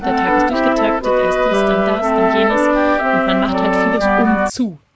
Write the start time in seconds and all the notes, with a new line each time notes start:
0.00 A3 C4 A4 F#5
0.24 B3 D4
0.49 C4 E4 G4 E5
0.75 A4
1.00 B3 F#4 B4 D#5
1.49 G3 G4 E5
1.99 A3 C4 A4
2.47 B3 D4 D5
2.74 G4
2.99 C4 E5
3.46 F#3 D5
3.53 A4
3.99 G3 B3 G4
4.25 F#4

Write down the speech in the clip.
Der Tag ist durchgetaktet, erst dies, dann das, dann jenes und man macht halt vieles um zu.